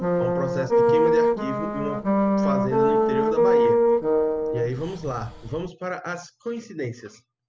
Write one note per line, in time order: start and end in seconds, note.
0.00 0.67 F3
0.68 1.35 A#3
1.35 2.02 G#3
2.03 2.69 G3
2.69 3.34 A3
3.34 4.00 A#3
4.00 4.67 D#3